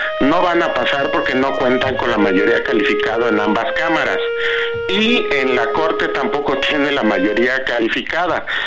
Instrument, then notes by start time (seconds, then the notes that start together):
clarinet
0.00 D#5
0.49 C#5
1.45 D#5
1.93 C#5
2.05 C5
2.18 A#4
2.64 G#4
3.11 A#4
3.62 C5
4.07 A#4
5.04 G#4
6.47 C#5
6.98 C5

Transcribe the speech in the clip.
no van a pasar porque no cuentan con la mayoría calificada en ambas cámaras y en la Corte tampoco tiene la mayoría calificada.